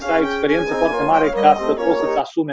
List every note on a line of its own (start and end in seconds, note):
0.00 0.66 C#4
0.00 0.68 C#4
0.00 0.90 G#4
0.00 0.22 F5
0.22 0.44 G5
0.49 1.13 G#5
0.68 0.89 C4
0.68 0.90 D#4
0.89 1.09 A#3
0.89 1.31 F4
0.89 1.56 C#5
1.09 1.31 G#3
1.09 1.24 G5
1.24 1.35 F5
1.31 1.57 G3
1.31 1.53 A#3
1.31 1.77 D#5
1.56 1.76 A3
1.56 1.77 C4
1.56 1.77 G4
1.76 2.20 A#3
1.76 1.99 C#4
1.76 2.00 F4
1.76 2.20 C#5
2.01 2.20 D#4
2.01 2.20 G4